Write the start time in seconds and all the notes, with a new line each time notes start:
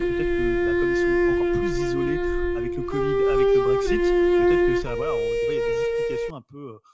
0.00 F4
2.90 G4
3.86 F4
4.85 A#4